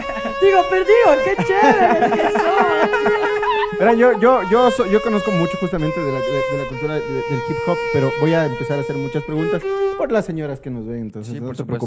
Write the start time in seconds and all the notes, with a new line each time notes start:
0.00 C#5
0.84 C5
1.34 A#4
1.81 G#4
4.32 A#4
4.54 C5
4.78 C#5
5.79 C5
6.71 A#4
9.36 G#4
9.62 G4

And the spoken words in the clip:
Digo, perdido, qué chévere que son. Verán, yo, yo, yo, so- yo conozco mucho justamente de la, de, de la cultura de- del hip hop, pero voy a empezar a hacer muchas preguntas por las señoras que nos ven, entonces Sí, no por te supuesto.